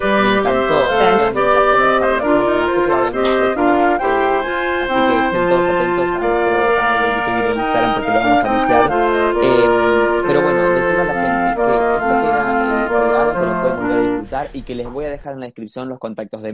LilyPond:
<<
  \new Staff \with { instrumentName = "flute" } { \time 4/4 \tempo 4 = 135 d''4 e''4 f''4 d''4 | dis''4 d''4 c''4 dis''4 | f''4 g''4 gis''4 g''4 | a''2 f''2~ |
f''4 g''4 f''4 g''4 | f''8 dis''8 d''2 c''4~ | c''4 f''4 d''8 dis''8 f''4~ | f''8 dis''8 d''4 c''4 ais'4 | }
  \new Staff \with { instrumentName = "oboe" } { \time 4/4 b'4 c''2 d''4~ | d''8 c''8 ais'4. a'8 c''4 | ais'4 c''2.~ | c''2 d''2~ |
d''4 dis''4 f''4 dis''8 d''8 | c''4 ais'2 a'4~ | a'2 f'2~ | f'1 | }
  \new Staff \with { instrumentName = "clarinet" } { \time 4/4 g'2 a'4 g'4~ | g'4 f'2 g'4 | f'4 g'4 f'4 e'4 | f'2. ais'4~ |
ais'2. dis'4 | f'1~ | f'4 c'4 ais4 c'8 ais8 | c'4 ais4 a4 d'4 | }
  \new Staff \with { instrumentName = "bassoon" } { \time 4/4 g4 c'8 b8 a4 b4 | c'4 d'8 dis'8 f'4 c'4 | d'4 e'4 f'4 c'4 | f2 ais2~ |
ais4 dis'4. d'8 c'8 ais8 | a4 ais2 f4~ | f2 ais4 a4~ | a4 ais4 f4 ais,4 | }
>>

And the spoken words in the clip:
Me encantó. Nos quedan muchas cosas para la próxima. Sé que va a haber una próxima, eh, así que estén todos atentos a nuestro canal de YouTube y de Instagram porque lo vamos a anunciar. Em, pero bueno, decirle a la gente que esto queda eh, colgado, que lo pueden volver a disfrutar y que les voy a dejar en la descripción los contactos de